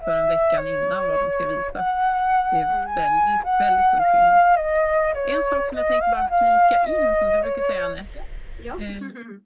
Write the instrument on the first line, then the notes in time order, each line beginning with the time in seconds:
flute
0.00 E5
0.57 C#5
1.71 F#5
2.85 G#5
3.43 F#5
3.99 F5
4.56 D#5
5.14 C#5
5.74 D#5
6.00 F5
6.14 F#5
6.29 F5
6.85 D#5
7.42 C#5